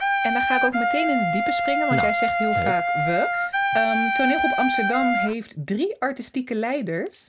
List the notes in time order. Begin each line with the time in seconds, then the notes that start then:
0.00 G5
0.73 F5
3.52 G5
4.93 F5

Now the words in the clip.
En dan ga ik ook meteen in het diepe springen, want Nou, jij zegt heel leuk. vaak we. Ehm toneelgroep Amsterdam heeft drie artistieke leiders.